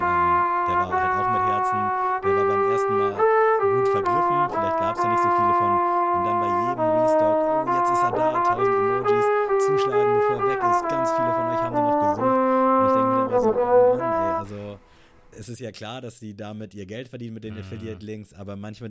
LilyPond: \new Staff \with { instrumentName = "trombone" } { \time 4/4 \tempo 4 = 133 f'2 fis'2~ | fis'4 g'2 a'4 | g'4 f'4 e'4 f'4~ | f'2. dis'4~ |
dis'4 f'4 dis'8 f'8 g'4 | gis'4 g'4 gis'4 g'8 f'8 | e'2 d'4 c'4~ | c'4. b16 a16 b4 e'4 | }